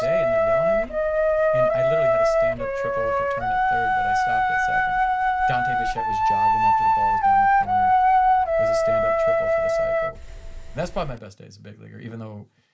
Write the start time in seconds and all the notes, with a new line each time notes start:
0.00 E5
0.90 D#5
1.69 E5
2.58 C#5
3.40 F#5
5.95 A5
7.21 G5
7.66 F#5
8.45 E5